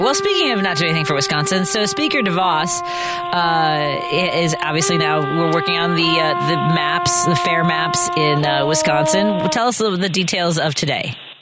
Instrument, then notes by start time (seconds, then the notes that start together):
trombone
0.00 G4
2.40 F4
4.80 G4
6.01 F4
8.43 D#4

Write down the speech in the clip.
Well, speaking of not doing anything for Wisconsin, so Speaker DeVos uh, is obviously now we're working on the uh, the maps, the fair maps in uh, Wisconsin. Tell us the details of today,